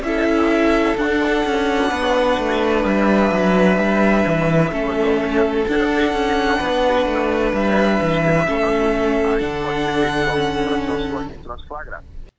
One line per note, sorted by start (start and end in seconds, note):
0.00 0.94 C#4
0.00 0.97 E4
0.00 0.97 E5
0.06 1.89 A4
0.97 1.44 D4
0.97 4.71 D4
0.97 2.85 F#5
1.45 1.91 C#4
1.89 2.38 B3
1.89 4.71 B4
2.38 2.84 A3
2.84 3.31 G3
2.84 5.67 E5
3.31 3.77 F#3
3.77 4.24 G3
4.26 4.71 E3
4.71 5.65 A3
4.71 5.65 C#4
4.71 6.59 A4
5.67 6.12 D4
5.67 8.46 D4
5.67 7.54 F#5
6.12 6.59 C#4
6.59 7.06 B3
6.59 8.47 B4
7.06 7.53 A3
7.53 8.00 G3
7.53 9.38 E5
8.01 8.47 E3
8.46 9.41 A3
8.46 9.40 C#4
8.46 11.29 A4
9.38 11.28 D3
9.38 10.33 D4
9.38 11.25 F#5
10.34 11.28 C#4